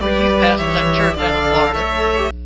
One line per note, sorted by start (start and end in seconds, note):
0.00 0.58 G3
0.00 1.17 G4
0.00 0.58 B4
0.00 0.57 D5
0.57 1.16 E3
0.57 1.13 C#5
0.57 1.16 E5
1.13 1.73 D3
1.13 2.17 A4
1.13 1.71 D5
1.13 1.73 F5
1.73 2.31 A3
1.73 2.31 C#5
1.73 2.31 E5
2.17 2.31 G4